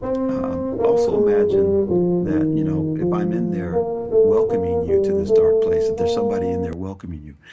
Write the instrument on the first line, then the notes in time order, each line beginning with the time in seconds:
tuba
0.02 C4
0.78 A#3
1.10 G#3
1.50 G3
1.89 F3
2.25 D#3
3.00 F3
3.72 A#3
4.10 A3
4.49 A#3
4.87 G3
5.27 A3
5.97 A#3